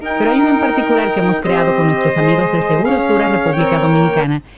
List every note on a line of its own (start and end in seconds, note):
0.00 1.41 D#4
0.00 1.43 D#4
0.00 1.41 A#4
0.00 1.43 G5
1.42 2.13 C4
1.42 2.13 G4
1.42 2.84 C5
1.42 2.84 D#5
2.13 2.85 G#3
2.13 3.54 G#4
2.85 3.55 C#4
2.85 4.24 C#5
2.85 3.52 F5
3.52 3.90 C4
3.52 4.24 A#4
3.52 4.23 G5
3.90 4.24 A#3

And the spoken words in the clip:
pero hay uno en particular que hemos creado con nuestros amigos de Seguro Sura República Dominicana